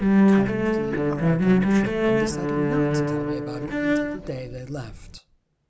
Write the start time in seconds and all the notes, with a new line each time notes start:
0.00 G3
0.47 A3
0.95 D3
1.20 E3
1.39 F#3
1.63 G3
1.85 A3
2.30 D3
3.71 D4